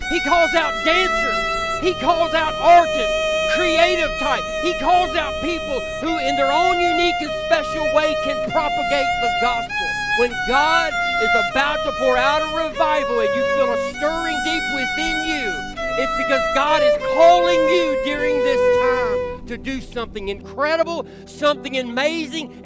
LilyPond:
\new Staff \with { instrumentName = "violin" } { \time 4/4 \tempo 4 = 99 fis''4 e''2 dis''4~ | dis''1~ | dis''2 f''2 | dis''2 f''2 |
gis''4 fis''4 f''4 dis''4~ | dis''4 cis''2 fis''4~ | fis''2 e''4. d''8 | c''2 b'2 | }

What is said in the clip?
He calls out dancers. He calls out artists, creative type. He calls out people who, in their own unique and special way, can propagate the gospel. When God is about to pour out a revival and you feel a stirring deep within you, it's because God is calling you during this time to do something incredible, something amazing,